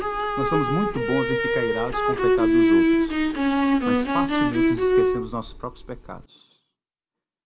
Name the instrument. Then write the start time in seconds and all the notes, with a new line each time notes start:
viola
0.00 G#4
0.95 A#4
1.92 G#4
2.18 F#4
2.38 E4
3.09 D#4
3.35 C#4
3.81 B3
4.05 C#4
4.29 D4
4.54 E4
4.77 F#4